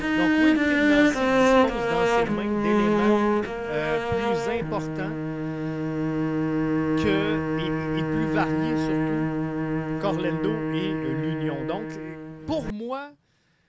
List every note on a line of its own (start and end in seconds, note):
0.00 0.56 D#4
0.56 1.13 D4
1.13 1.68 C4
1.68 2.26 A#3
2.28 3.43 G#3
3.45 4.60 A#3
4.60 12.68 D#3